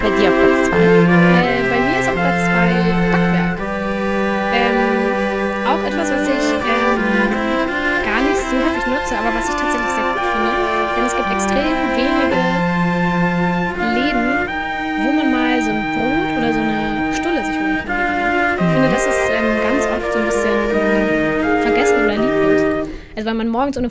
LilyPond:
<<
  \new Staff \with { instrumentName = "trumpet" } { \time 4/4 \tempo 4 = 84 c''4. d''8 e''4 f''8. fis''16~ | fis''4 d''2.~ | d''16 g''2.~ g''8.~ | g''16 a''2 g''4.~ g''16~ |
g''4~ g''16 a''2 f''8.~ | f''16 g''2.~ g''8.~ | g''4 f''4 dis''2 | d''4 dis''4 f''4 dis''4 | }
  \new Staff \with { instrumentName = "viola" } { \time 4/4 g'4 a'8 b'8 c''2~ | c''4 b'2.~ | b'8. c''8 d''8 b'8 c''4.~ c''16~ | c''4~ c''16 d''2~ d''8.~ |
d''16 c''2. ais'8.~ | ais'1~ | ais'2 c''2 | ais'2 gis'4 g'4 | }
  \new Staff \with { instrumentName = "cello" } { \time 4/4 e'4 f'4 g'4 a'4~ | a'4 g'2.~ | g'16 d'4 g'8 f'8 e'8 f'8 g'8 e'16~ | e'16 f'2.~ f'8.~ |
f'16 e'4 f'2~ f'8.~ | f'16 dis'2.~ dis'8.~ | dis'4 f'4 g'4 f'4~ | f'4 dis'4. d'8 dis'4 | }
  \new Staff \with { instrumentName = "cello" } { \time 4/4 c'4 f4 c4 f4~ | f4 g2.~ | g8. a8 b8 g8 c'8 d'8 e'8 c'16~ | c'16 f'8 e'8 d'8 c'8 ais8 a8 ais8 g16~ |
g16 c'4 f2 d'8.~ | d'16 dis'4.~ dis'16 dis2 | dis'4 d'4 c'8 ais8 a4 | ais8 gis8 g8 dis8 ais4 dis4 | }
>>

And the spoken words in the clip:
bei dir auf Platz zwei? Äh, bei mir ist auf Platz zwei Backwerk. Ähm, auch etwas, was ich ähm, gar nicht so häufig nutze, aber was ich tatsächlich sehr gut finde. Denn es gibt extrem wenige Läden, wo man mal so ein Brot oder so eine Stulle sich holen kann vegan. Ich finde, das ist ähm, ganz oft so ein bisschen äh, vergessen oder lieblos. Also wenn man morgens ohne